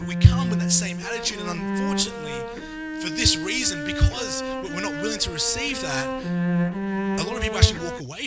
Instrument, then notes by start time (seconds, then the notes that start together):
cello
0.00 F3
1.01 A#3
1.31 G#3
1.56 G3
2.05 A#3
2.59 D#4
3.60 D4
4.14 C4
4.66 D4
5.18 A#3
5.71 C4
6.22 F3
6.72 G3
7.23 A3
7.77 B3